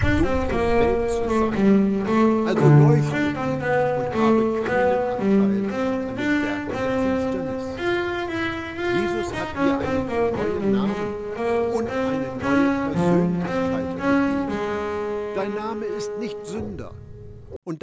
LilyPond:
\new Staff \with { instrumentName = "double bass" } { \time 4/4 \tempo 4 = 116 d'8 c'8 ais4. a8 g4 | a4 d4 d'8 c'8 b4 | a4 b4 g4 c'4 | d'4 c'2 f'4 |
e'4 f'4 dis'8 cis'8 c'8 ais8 | gis8 g8 gis4 ais4 c'4 | cis'4 f4 c'4 cis'4 | gis1 | }